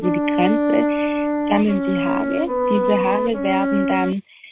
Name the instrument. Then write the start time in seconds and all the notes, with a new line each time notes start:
bassoon
0.00 D4
1.66 C#4
2.46 B3
3.33 C#4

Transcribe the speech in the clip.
so die Grenze, sammeln sie Haare. Diese Haare werden dann